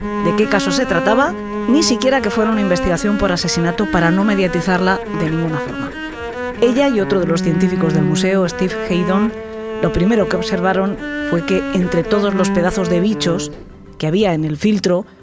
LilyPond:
\new Staff \with { instrumentName = "cello" } { \time 4/4 \tempo 4 = 142 gis4 cis'4 c'4 gis4~ | gis4 ais4 c'4 cis'4 | ais4 dis'4 cis'8 b8 ais4 | gis8 ais8 b8 cis'8 dis'8 ais8 b8 gis8 |
cis'8 cis8 fis2. | b8 a8 gis4 a2~ | a2 d'4 cis'4 | b8 a8 g4 a4 d4 | }